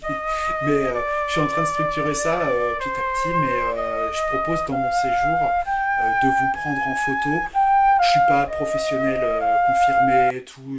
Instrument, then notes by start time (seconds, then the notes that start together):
flute
0.02 D#5
0.93 D5
2.79 C5
3.74 D#5
4.70 F5
5.65 G5
6.54 G#5
7.53 G5
7.98 F5
8.46 D#5
9.40 F5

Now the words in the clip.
mais euh, je suis en train de structurer ça euh, petit à petit. Mais euh, je propose dans mon séjour de vous prendre en photo. Je suis pas professionnel confirmé, tout.